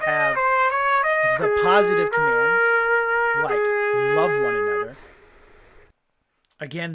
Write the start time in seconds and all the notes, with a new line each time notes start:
0.00 D#5
0.35 C5
0.70 C#5
1.03 D#5
1.41 G#4
2.11 A#4
3.49 G#4